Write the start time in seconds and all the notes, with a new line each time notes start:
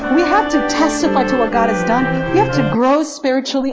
0.00 C4 D4 F#4 D5
0.50 B3 G4
0.75 A3
1.01 G3 A4 C5
1.27 F#3
1.49 G3 G4 B4
1.75 F3
1.98 E3 C4 C5
2.25 C3 E4
2.47 D3 D4 F4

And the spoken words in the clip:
We have to testify to what God has done. We have to grow spiritually.